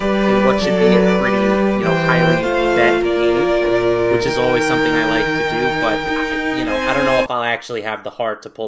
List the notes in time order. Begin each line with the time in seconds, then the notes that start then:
0.00 G3 G4 B4 D5
0.60 F#3 A4
0.91 B4
1.20 G3 G4
1.82 E3 C5 G5
2.41 A3 F4 F5
3.00 A#3 A#4 D5
3.67 A#2
4.21 D#3 D#4 G5
6.08 D#4
6.66 C4 C5 G#5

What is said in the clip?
in what should be a pretty, you know, highly bet game, which is always something I like to do. But, I, you know, I don't know if I'll actually have the heart to pull